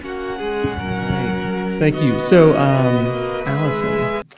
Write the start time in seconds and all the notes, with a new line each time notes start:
0.00 A#3 C#4 F#4 F#5
0.38 G#3 G#4
0.78 F#3 A#4
1.92 B3 F#4 D#5
2.32 C#4
2.70 B3 F#4 B4
3.06 A#3
3.45 G#3 G#4 E5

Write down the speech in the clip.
All right. Thank you. So, um, Allison,